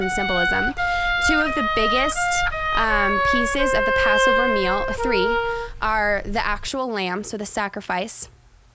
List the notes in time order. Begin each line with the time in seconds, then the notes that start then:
0.00 F#5
0.77 F5
1.44 D#5
2.15 F5
2.51 D#5
2.88 C#5
3.57 C5
4.98 A#4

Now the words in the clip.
and symbolism. Two of the biggest um, pieces of the Passover meal, three, are the actual lamb, so the sacrifice,